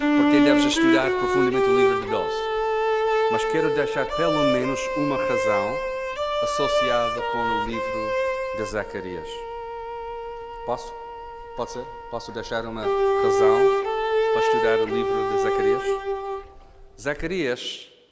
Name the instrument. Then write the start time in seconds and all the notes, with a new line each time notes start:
violin
0.00 D4
0.75 E4
1.03 F#4
1.51 G4
2.07 A4
4.09 D5
4.62 C5
6.16 D5
7.17 A#4
7.72 C5
8.73 A#4
12.82 G4
13.84 A4
14.89 G4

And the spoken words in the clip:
porque deves estudar profundamente o livro de 12. Mas quero deixar pelo menos uma razão associada com o livro de Zacarias. Posso? Pode ser? Posso deixar uma razão para estudar o livro de Zacarias? Zacarias,